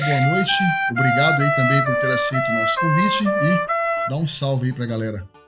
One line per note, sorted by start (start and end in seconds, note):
0.00 0.46 F5
0.47 0.93 G5
0.95 1.39 F5
1.39 1.85 E5
1.85 2.31 D5
2.32 2.76 E5
2.76 3.22 C5
3.25 3.68 D5
3.68 4.14 E5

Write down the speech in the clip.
boa noite. Obrigado aí também por ter aceito o nosso convite e dá um salve aí para a galera.